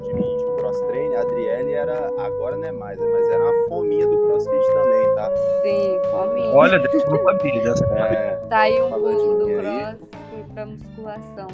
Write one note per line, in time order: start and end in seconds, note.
0.00 2.96 B4
2.96 3.70 A#4
3.72 4.45 G#4
4.45 5.20 C5
5.20 8.54 C#5
8.55 8.92 C5
8.92 9.66 G#4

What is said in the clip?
de mim cross train, a Adriele era, agora não é mais, mas era uma fominha do crossfit também, tá? Sim, fominha. Olha, deixa eu sabia. É, Saí um pouco do cross, fui pra musculação,